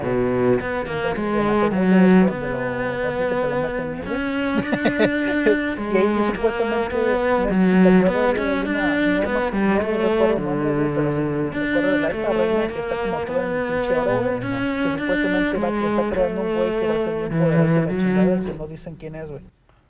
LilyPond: \new Staff \with { instrumentName = "cello" } { \time 4/4 \tempo 4 = 104 b,4 b8 ais8 gis4 fis4 | b2. cis'4 | d'2 gis4 ais4 | b4 fis4 b8 cis'8 d'4 |
b8 g8 a4 d2 | d'4 a4 ais4 b4~ | b4 cis'4 d'4 gis4 | a2 e4 fis4 | }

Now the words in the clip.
güey. Y entonces en la segunda ya es cuando lo... Ahora sí que te lo meten bien, güey. y ahí supuestamente, no sé si te acuerdas, güey, hay una... No, me no recuerdo nombres, güey, pero sí me acuerdo de la, esta reina que está como toda en pinche oro, güey. Que supuestamente va, está creando un güey que va a ser bien poderoso y la chingada y que no dicen quién es, güey.